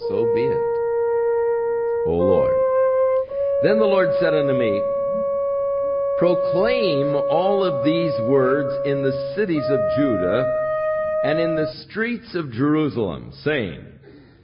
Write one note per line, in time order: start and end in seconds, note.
0.00 2.17 A#4
2.17 3.26 C5
3.27 9.54 C#5
9.54 11.72 D#5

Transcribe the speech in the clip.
So be it. O Lord. Then the Lord said unto me, Proclaim all of these words in the cities of Judah and in the streets of Jerusalem, saying,